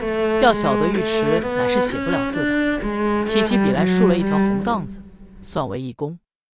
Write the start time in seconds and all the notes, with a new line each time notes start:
0.00 A3
0.47 G#3
0.96 A3
1.42 B3
1.91 C#4
2.33 D4
2.82 G#3
3.27 A3
3.50 G3
3.77 F#3
4.19 G3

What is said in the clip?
要晓得尉迟乃是写不了字的，提起笔来竖了一条红杠子，算为一功。